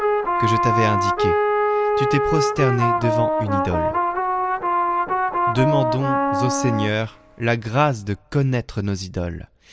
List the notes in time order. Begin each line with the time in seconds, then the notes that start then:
0.00 G#4
0.25 F4
1.17 G#4
2.57 G4
2.79 F4
3.02 D#4
3.46 C#4
3.72 D#4
3.93 F4
4.15 F#4
4.61 F4
5.09 F#4
5.33 F4
5.56 D#4
5.99 C#4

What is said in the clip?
que je t'avais indiqué, tu t'es prosterné devant une idole. Demandons au Seigneur la grâce de connaître nos idoles,